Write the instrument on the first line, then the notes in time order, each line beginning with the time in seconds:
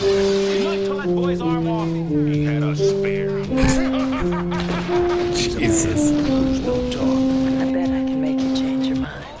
tuba
0.00 G3
1.03 F3
1.41 E3
2.06 D3
2.77 G3
3.49 C4
4.19 F3
4.87 F4
5.62 E4
5.93 D4
6.25 C4
6.64 B3
6.99 C4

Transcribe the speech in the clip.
You know, pull that boy's arm off. He had a spare. Jesus. who's no dog. I bet I can make you change your mind.